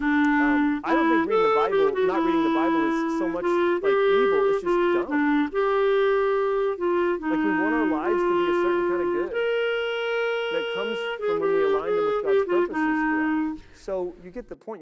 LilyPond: \new Staff \with { instrumentName = "clarinet" } { \time 4/4 \tempo 4 = 142 d'2 e'4 a'4 | g'8 fis'8 e'2. | f'4 g'2 f'4 | d'4 g'2. |
f'4 dis'2 f'4~ | f'2 ais'2~ | ais'2~ ais'8 gis'8 g'4 | gis'4 g'8 f'8 dis'2 | }